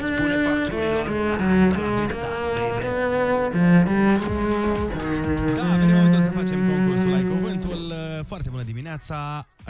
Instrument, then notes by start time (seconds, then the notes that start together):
cello
0.00 D4
0.70 A3
1.07 G#3
1.39 F#3
1.74 G#3
2.11 A#3
2.82 B3
3.53 F3
3.87 G3
4.19 G#3
4.93 D#3
5.61 F3
6.30 F#3